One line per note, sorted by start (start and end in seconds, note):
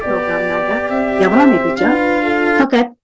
0.00 0.89 B3
0.00 1.77 G4
0.00 0.88 D5
0.00 1.32 D5
0.89 1.78 C4
0.89 1.75 E5
1.32 1.76 C5
1.75 2.64 D4
1.75 2.64 F4
1.75 2.23 B4
1.75 2.64 F5
2.23 2.64 A4